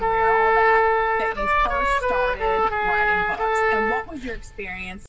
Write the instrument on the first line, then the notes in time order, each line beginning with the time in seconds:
oboe
0.00 A4
1.36 D5
1.68 C#5
2.01 B4
2.39 A4
2.70 G#4
3.38 A4